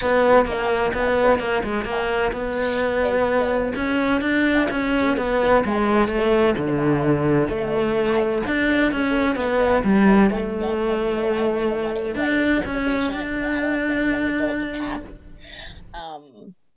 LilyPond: \new Staff \with { instrumentName = "cello" } { \time 4/4 \tempo 4 = 128 b4 ais4 b4 ais8 gis8 | ais4 b2. | cis'4 d'4 cis'4 b4 | gis4 a4 d2 |
a2 d'4 cis'4 | b4 g4 a2~ | a2 d'4 cis'4 | d'1 | }